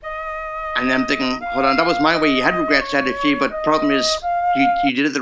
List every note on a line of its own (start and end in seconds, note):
0.02 1.40 D#5
1.40 2.10 F5
2.10 2.79 D#5
2.79 3.49 C#5
3.49 4.19 D#5
4.21 4.89 F5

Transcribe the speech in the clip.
And then I'm thinking, hold on, that was my way. You had regrets, you had a few, but problem is you you did it the